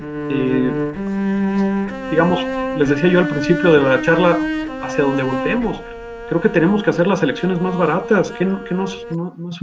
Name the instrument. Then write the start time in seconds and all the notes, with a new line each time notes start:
cello
0.00 D3
0.95 G3
1.89 C4
2.85 D4
3.77 D#4
4.67 C4
5.64 A#3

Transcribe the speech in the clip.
eh, digamos, les decía yo al principio de la charla, hacia donde volteemos. Creo que tenemos que hacer las elecciones más baratas, que, que no, no, no, es,